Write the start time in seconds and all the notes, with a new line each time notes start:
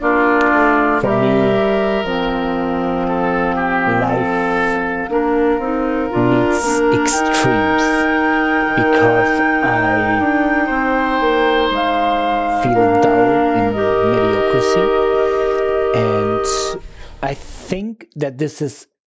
0.00 A#3 D4 F4 D5
0.52 A3
1.01 G3 G4 A#4 E5
2.03 F3 C4 F5
3.07 A4
3.55 G4
4.07 A4
5.08 A#3 D4 A#4
5.58 C4 D#4
6.09 D4 F4
6.61 A#3 D4
7.10 D#4 G5
8.66 D#3
9.67 D#4
10.18 D4
10.66 C4 C5
11.20 A#3
11.69 G#3 F5
12.73 A#3 D4 A#4
13.72 D#3 G4 D#5